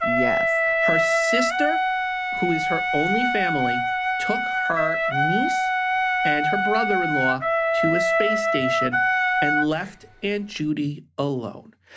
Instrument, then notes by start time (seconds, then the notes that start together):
trumpet
0.00 E5
1.51 F#5
4.75 E5
5.11 F#5
7.40 E5
8.91 F#5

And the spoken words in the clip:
Yes. Her sister, who is her only family, took her niece and her brother in law to a space station and left Aunt Judy alone.